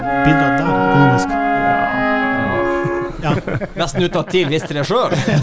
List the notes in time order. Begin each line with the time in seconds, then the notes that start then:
0.00 C#4 G#4 F5
0.63 F#3 A#4 F#5
1.27 G#3 G#4 F5
1.88 C4 D#5
2.19 C#5
2.49 C#3 F4